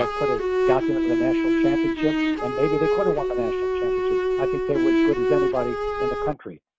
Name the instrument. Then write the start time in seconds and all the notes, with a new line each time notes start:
viola
0.00 G#4
0.39 F#4
0.79 E4
1.96 D#4
2.37 G#4
3.17 F#4
4.74 E4
5.12 F#4
5.55 G#4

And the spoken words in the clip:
that could have got them into the national championship, and maybe they could have won the national championship. I think they were as good as anybody in the country.